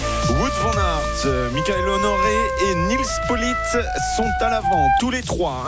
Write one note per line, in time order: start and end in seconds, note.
0.01 1.52 D5
1.52 3.06 C5
3.06 3.83 E5
3.84 4.60 F#5
4.63 5.00 G5